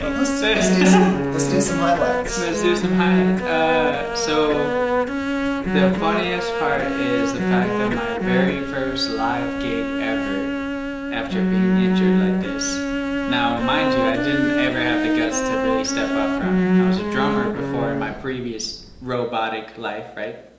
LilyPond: \new Staff \with { instrumentName = "cello" } { \time 4/4 \tempo 4 = 106 cis'4 fis4 cis4 cis'8 b8 | ais8 gis8 fis4 b4 ais4 | b4 cis'4 fis8 gis8 ais4 | cis'4 fis8 gis8 ais8 fis8 cis'4~ |
cis'1 | fis2 cis'2 | c'4 d'4 dis'4 c'4 | cis'4 fis4 gis4 cis4 | }